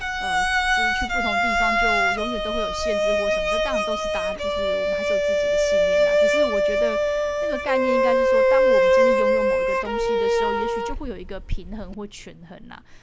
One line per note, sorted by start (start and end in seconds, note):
0.00 1.09 F#5
1.09 2.17 F5
2.17 4.35 D#5
4.38 7.66 D5
7.66 9.84 C5
9.84 10.93 A#4